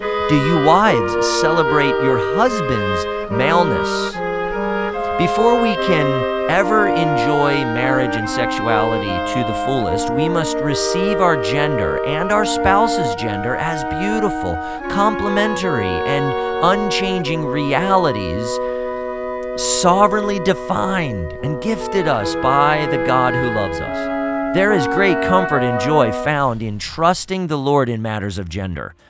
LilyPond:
<<
  \new Staff \with { instrumentName = "flute" } { \time 4/4 \tempo 4 = 73 dis''4 d''4 dis''2~ | dis''4 gis''4 f''4 dis''4 | f''4 g''2 f''4~ | f''8 dis''2~ dis''8 f''4 |
fis''2 gis''4 fis''4~ | fis''4 dis''2.~ | dis''2. b'4~ | b'4 e''4 fis''8 e''8 dis''4 | }
  \new Staff \with { instrumentName = "oboe" } { \time 4/4 b'4 ais'2 c''4 | ais'4 gis'8 ais'8 c''2 | ais'2 c''2 | ais'1~ |
ais'2 cis''2~ | cis''4 b'2.~ | b'2~ b'8 a'8 gis'4~ | gis'2 fis'2 | }
  \new Staff \with { instrumentName = "clarinet" } { \time 4/4 gis'8 g'8 f'4 g'4 gis'4 | g'4 gis'2 g'4 | f'4 dis'2. | d'4 g'2 d'4 |
dis'2 f'4 fis'4~ | fis'1~ | fis'2. e'4~ | e'4 cis'2 b4 | }
  \new Staff \with { instrumentName = "bassoon" } { \time 4/4 gis4 ais4 dis4 gis4 | g4 f8 g8 gis8 ais8 c'4 | d'4 dis'8 d'8 c'8 ais8 gis4 | ais4 dis2 ais4 |
dis'2 cis'8 b8 ais4~ | ais4 b2.~ | b2 b,4 e4~ | e4 cis4 ais4 b4 | }
>>